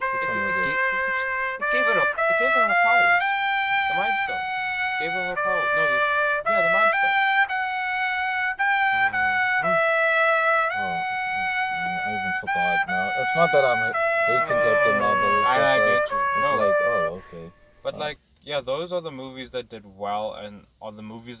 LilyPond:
\new Staff \with { instrumentName = "trumpet" } { \time 4/4 \tempo 4 = 112 c''2. d''4 | e''4 f''4 g''2 | fis''2 d''2 | e''4 g''4 fis''2 |
g''4 fis''4 e''2 | fis''2.~ fis''16 g''8. | fis''2 e''4 d''4 | cis''4 d''4 cis''4 d''4 | }